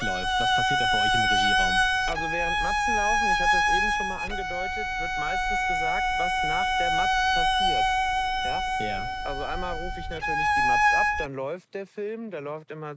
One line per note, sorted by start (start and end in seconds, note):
0.00 2.14 F#5
2.15 4.29 G#5
4.30 10.19 F#5
10.21 11.26 G#5